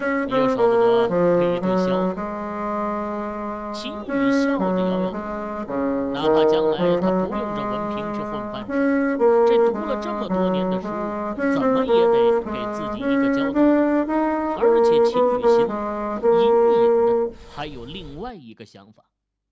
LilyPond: \new Staff \with { instrumentName = "bassoon" } { \time 4/4 \tempo 4 = 111 cis'8 c'8 ais4 f4 fis4 | gis2.~ gis8 cis'8~ | cis'8 fis4 gis4 cis4 dis8~ | dis8 f8 fis8 gis2~ gis8 |
cis'4 ais4 gis4 fis4 | gis4 cis'8 c'8 ais4 gis4 | cis'4 d'4 dis'4 ais4 | b8 ais8 gis4 ais2 | }